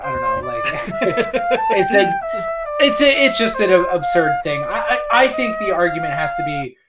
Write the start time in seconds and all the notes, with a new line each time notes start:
0.03 C5
0.42 D5
0.89 E5
1.34 F5
1.55 A5
1.78 G5
2.21 E5
2.65 D5
3.13 E5
3.53 C5
3.99 F5
4.44 D5
5.31 D#5
5.76 F5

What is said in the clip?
I don't know like it's a it's a, it's just an absurd thing. I, I i think the argument has to be